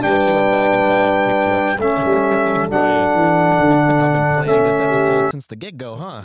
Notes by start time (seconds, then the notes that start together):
0.00 G3 D4 B4 G5
1.78 A3 C#4 A4 E5
2.04 G3
2.68 F#3 D4 F#5
3.14 E3
3.59 D3
4.45 A3 C#4 E5
4.87 G4